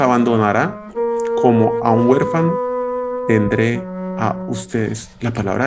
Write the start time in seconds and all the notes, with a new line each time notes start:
0.00 G#3
0.94 A#3
1.83 B3
3.73 F#3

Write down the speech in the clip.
abandonará, como a un huérfano tendré a ustedes. La palabra